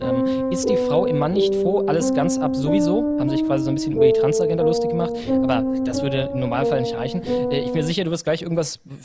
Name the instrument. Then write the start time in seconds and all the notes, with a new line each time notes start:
tuba
0.01 C4
0.66 B3
1.33 G3
1.98 C4
2.65 D4
3.26 D#4
3.96 A3
4.58 A#3
5.26 C4
5.93 C#4
6.58 A#3
7.26 B3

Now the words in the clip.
ähm, Ist die Frau im Mann nicht froh? Alles ganz ab sowieso. Haben sich quasi so ein bisschen über die Transagenda lustig gemacht, aber das würde im Normalfall nicht reichen. Äh, ich bin sicher, du wirst gleich irgendwas,